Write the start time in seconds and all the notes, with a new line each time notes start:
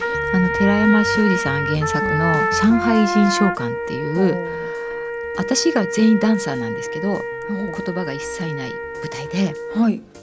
0.00 A#4
1.81 A4
2.70 F4
3.56 A#4